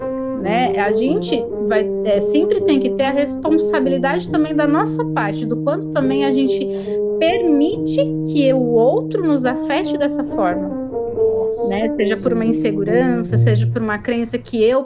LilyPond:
\new Staff \with { instrumentName = "tuba" } { \time 4/4 \tempo 4 = 140 c'4 f8 g8 a8 f8 ais8 gis8 | g4 gis4 g4 c'4 | gis4 f4 dis2~ | dis2 gis4 g4 |
gis4 ais4 dis2~ | dis2 dis'4 d'4 | dis'8 d'8 c'8 ais8 a4 ais8 d'8 | g8 f8 dis4 f4 ais,4 | }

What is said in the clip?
né? A gente vai é, sempre tem que ter a responsabilidade também da nossa parte, do quanto também a gente permite que o outro nos afete dessa forma. Nossa. Né? Seja por uma insegurança, seja por uma crença que eu